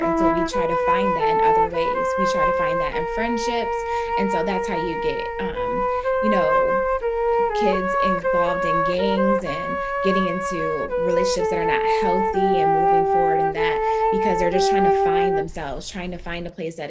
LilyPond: \new Staff \with { instrumentName = "flute" } { \time 4/4 \tempo 4 = 124 e'4 b'4. a'4 b'8 | c''2 ais'2~ | ais'2.~ ais'8 b'8~ | b'8 c''2 ais'4 gis'8 |
cis''4 c''8 cis''4 ais'8 c''8 cis''8~ | cis''2~ cis''8 b'4 a'8~ | a'4. g'2~ g'8 | a'2 g'2 | }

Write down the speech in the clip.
And so we try to find that in other ways. We try to find that in friendships. And so that's how you get, um, you know, kids involved in gangs and getting into relationships that are not healthy and moving forward in that because they're just trying to find themselves, trying to find a place that